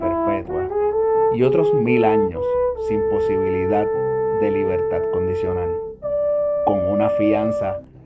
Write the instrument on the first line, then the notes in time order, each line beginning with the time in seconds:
horn
0.00 E4
0.48 F#4
0.69 G#4
0.92 A4
1.40 G#4
1.85 A4
2.34 B4
2.75 A4
6.01 D5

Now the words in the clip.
perpetua y otros mil años sin posibilidad de libertad condicional, con una fianza